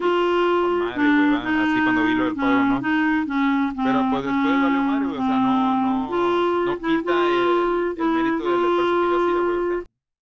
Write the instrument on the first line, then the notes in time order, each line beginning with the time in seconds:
clarinet
0.00 F4
0.94 D4
1.41 D#4
2.35 C#4
2.80 D#4
3.26 C#4
3.74 C4
4.22 C#4
5.14 C4
6.08 F4
6.79 E4
7.03 F4
7.95 E4
8.42 F4